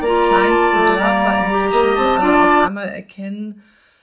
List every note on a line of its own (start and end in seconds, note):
0.00 0.73 A#3
0.00 0.99 F4
0.00 1.69 D5
0.00 0.49 A#5
0.49 0.97 A5
0.73 0.97 A3
0.98 1.71 G3
0.98 1.48 A#3
0.98 1.95 A#5
1.49 2.20 G4
1.71 1.96 A#3
1.71 2.19 D#5
1.95 2.21 C4
1.95 2.67 A5
2.20 2.68 D4
2.20 2.68 F4
2.20 2.68 D5